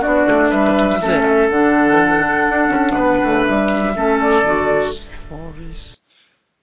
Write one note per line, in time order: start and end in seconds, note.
0.00 0.25 B3
0.00 0.99 D4
0.00 0.49 F#4
0.00 0.50 D5
0.25 0.50 A3
0.49 1.00 G3
0.49 0.98 B4
0.49 1.49 E5
1.00 1.49 A3
1.00 1.51 C#4
1.00 2.94 A4
1.49 2.48 D3
1.49 3.94 D4
1.49 3.45 F#5
2.49 2.67 D4
2.67 2.92 C#4
2.94 3.20 B3
2.94 3.92 B4
3.23 3.47 A3
3.45 3.95 G3
3.45 4.19 E5
3.94 4.44 A3
3.94 4.44 C#4
3.94 4.94 A4
4.20 4.94 D5
4.44 4.93 D3
4.44 4.94 F#4